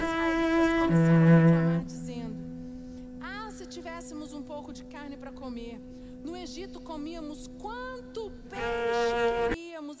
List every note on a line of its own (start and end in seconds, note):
0.00 0.88 E4
0.88 1.79 E3
1.79 8.59 B3
8.59 9.50 A#3